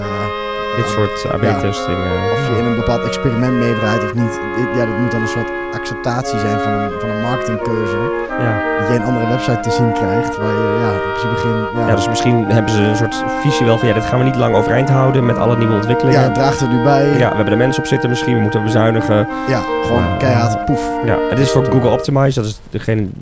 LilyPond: <<
  \new Staff \with { instrumentName = "flute" } { \time 4/4 \tempo 4 = 87 dis''2 f''2 | dis''2 cis''2~ | cis''4 f''4 dis''4 cis''4 | dis''4 f''2 dis''4~ |
dis''4 f''4 g''2 | f''2 dis''4 f''4 | g''1~ | g''4 f''4. dis''4. | }
  \new Staff \with { instrumentName = "oboe" } { \time 4/4 c''2 cis''2~ | cis''4 c''4 gis'2~ | gis'4 cis''4 c''4 ais'8. gis'16 | g'4 c''4 ais'2~ |
ais'2. c''4~ | c''4 ais'2.~ | ais'1 | c''2 ais'2 | }
  \new Staff \with { instrumentName = "clarinet" } { \time 4/4 gis'2. ais'4~ | ais'4 gis'8 fis'8 f'2~ | f'4 gis'4. fis'8 f'4 | dis'2 d'4 g'4~ |
g'4 f'4 dis'2~ | dis'4 d'4 dis'4. d'8 | dis'1~ | dis'2 d'4 g'4 | }
  \new Staff \with { instrumentName = "bassoon" } { \time 4/4 gis2 cis'8 c'8 ais8 gis8 | fis4 gis4 cis2~ | cis4 cis'4 gis4 ais4 | c'8 ais8 gis4 ais4 dis4~ |
dis4 d'4 dis'8 d'8 c'8 ais8 | gis4 ais8 gis8 g4 ais4 | dis2. dis'8 d'8 | c'8 ais8 gis4 ais4 dis4 | }
>>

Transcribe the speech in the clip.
eh, Dit AB soort AB-testing. eh, of ja. je in een bepaald experiment meedraait of niet. Dit, ja, dat moet dan een soort acceptatie zijn van een, van een marketingkeuze. Ja. Dat jij een andere website te zien krijgt waar je ja, in principe geen... Ja, Ja, dus misschien hebben ze een soort visie wel van ja, dit gaan we niet lang overeind houden met alle nieuwe ontwikkelingen. ja, draagt er nu bij. Ja, Ja, we hebben er mensen op zitten misschien, we moeten bezuinigen. gewoon Maar, keihard eh, poef. Ja, en dit is voor Google Optimize, dat is degene